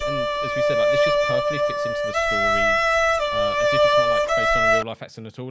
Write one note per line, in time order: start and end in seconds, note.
0.00 2.14 D5
2.14 3.19 E5
3.19 4.26 D5
4.28 4.82 E5